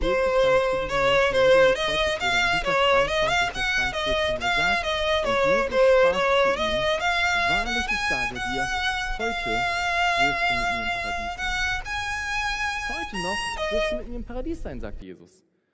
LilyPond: \new Staff \with { instrumentName = "violin" } { \time 4/4 \tempo 4 = 137 c''2 cis''4 c''4 | dis''4 f''4 cis''4 dis''8 f''8 | fis''4 dis''4 f''4 dis''4 | cis''4 c''4 cis''4 dis''4 |
f''4. fis''8 gis''4 fis''4~ | fis''4 f''2.~ | f''2 fis''4 gis''4~ | gis''2 ais''4 dis''4 | }